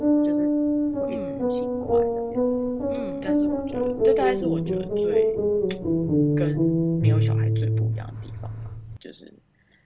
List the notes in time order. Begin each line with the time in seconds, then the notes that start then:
0.00 D4
0.93 C#4
1.39 B3
1.88 A#3
2.34 B3
2.79 C#4
3.25 D4
3.49 C#4
3.73 B3
3.99 A3
4.20 G3
4.40 E3
4.67 F#3
4.89 G#3
5.11 A3
5.37 G#3
5.60 F#3
5.84 E3
6.08 D3
6.56 E3
7.01 A2